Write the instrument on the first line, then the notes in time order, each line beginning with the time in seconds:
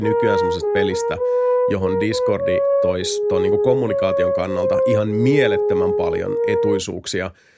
horn
0.01 A#4
0.60 G#4
0.90 A#4
1.16 B4
1.79 A#4
2.10 B4
2.36 C#5
2.98 G#4
3.85 C#5
4.46 C5
5.05 G#4
6.23 A#4